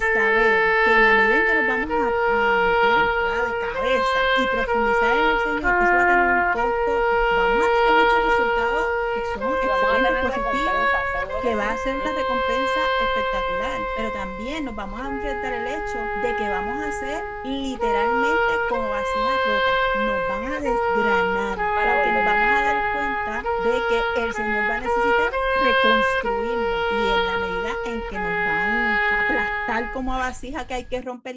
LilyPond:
\new Staff \with { instrumentName = "oboe" } { \time 4/4 \tempo 4 = 64 a'2 ais'2 | c''4 ais'4 f'4 ais'4~ | ais'2 c''4 cis''4 | c''1 |
gis'2. ais'4 | c''2 ais'4 gis'4~ | gis'4 ais'4 gis'8 ais'8 c''4 | ais'2 gis'2 | }